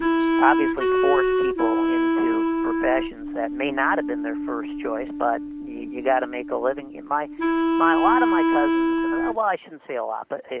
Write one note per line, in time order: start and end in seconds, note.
0.00 0.76 E4
0.77 1.55 F#4
1.55 3.11 E4
3.11 7.38 D4
7.38 9.33 E4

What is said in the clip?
Obviously, force people into professions that may not have been their first choice, but you, you got to make a living. My my a lot of my cousins. uh, Well, I shouldn't say a lot, but